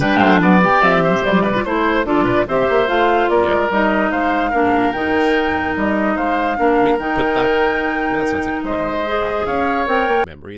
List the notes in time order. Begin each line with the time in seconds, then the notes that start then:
0.00 G3 D4 B4 G5
0.18 A3 C5
0.40 B3 D5 F#5
0.61 G4 G5
0.81 C4 E5
1.03 C5
1.24 G3 D5
1.43 B4
1.54 F4
1.64 A3 E4 C5
2.05 D4 F4 A4 D5
2.24 B4
2.47 C4 G4 C5 E5
2.69 A#3
2.86 A3 F4 F5
3.29 A#3 A#4 D5
3.48 G#3
3.70 G3 D#4 D#5
4.11 G#3 C5 F5
4.50 A#3 D4 A#4
4.92 D#3 D#4 G5
5.76 G3 D#5
6.15 G#3 C5 F5
6.56 A#3 D4 A#4
6.98 D#3 D#4 G5
8.63 G#3 C5 D#5
9.07 G#4
9.45 C#4 C#5 F5
9.86 C4 A#4 G5
10.07 A#3